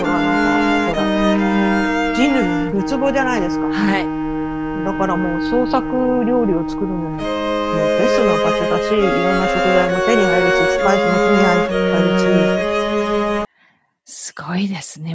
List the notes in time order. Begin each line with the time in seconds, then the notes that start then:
0.00 G#3 D4 A#4 F5
0.93 G3 D#4 D#5
1.38 F5
1.85 A#3
2.25 D4
2.73 D#3 D#4 G5
7.18 G#3 C5 D#5
8.10 G#4
8.98 C#4 C#5 F5
9.44 C4
9.89 A#3 F#4 F#5
10.78 G#3 G#4 F5
11.68 F#3 A#4 D#5
12.57 G#3 G#4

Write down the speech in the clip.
ほら、なんか、ほら、人類のるつぼじゃないですか。はい。だからもう創作料理を作るのに、もうベストな場所だし、いろんな食材も手に入るし、スパイスも手に入るし、すごいですね。